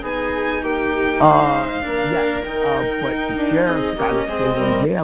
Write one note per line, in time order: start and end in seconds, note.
0.00 0.62 B3
0.00 1.81 D#4
0.00 0.61 G#4
0.00 0.64 G#5
0.62 1.23 A#3
0.62 1.23 G4
0.62 1.22 G5
1.22 1.84 G#3
1.22 1.84 C5
1.22 2.44 F5
1.81 2.44 A#3
1.81 2.41 D4
1.81 3.65 A#4
2.44 3.04 D#3
2.44 3.97 D#4
2.44 3.65 G5
3.05 3.35 D#4
3.36 3.65 D4
3.65 3.96 C4
3.65 3.95 G#4
3.65 4.85 D#5
3.96 4.26 A#3
3.96 4.28 C#4
3.96 4.27 G4
4.26 4.56 G#3
4.26 4.85 C4
4.26 4.56 G#4
4.56 4.85 G3
4.56 4.85 A#4